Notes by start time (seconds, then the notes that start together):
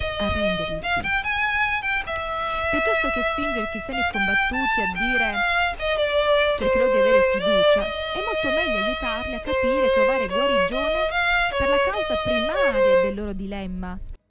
0.00 D#5
0.82 F5
1.03 G5
1.23 G#5
1.82 G5
2.06 E5
3.92 F5
4.13 G5
4.52 A5
4.95 G5
5.32 F5
5.79 D#5
5.97 D5
6.60 C5
7.40 D5
7.80 D#5
9.46 C5
10.29 C#5
10.71 D#5
11.11 F5
11.51 C#5
11.93 D#5
12.54 C#5
12.72 C5